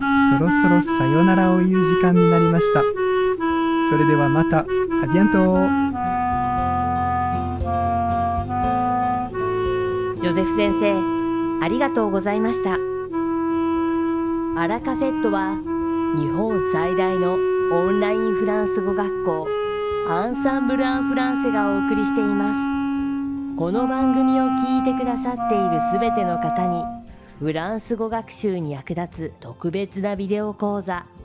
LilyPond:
\new Staff \with { instrumentName = "clarinet" } { \time 4/4 \tempo 4 = 71 cis'8 d'8 e'4 fis'8 a'8 gis'8 fis'8 | e'4. fis'16 e'16 dis'8 cis'8 b4~ | b4 ais4 b4 fis'4 | e'2~ e'8 fis'4 e'8~ |
e'4. dis'4 e'4 fis'8~ | fis'2. gis'4 | cis'1 | c'2 ais2 | }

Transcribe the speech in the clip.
そろそろさよならを言う時間になりました。それではまた。あビアントジョゼフ先生、ありがとうございました。アラカフェットは日本最大のオンラインフランス語学校アンサンブル・アン・フランセがお送りしています。この番組を聞いてくださっているすべての方にフランス語学習に役立つ特別なビデオ講座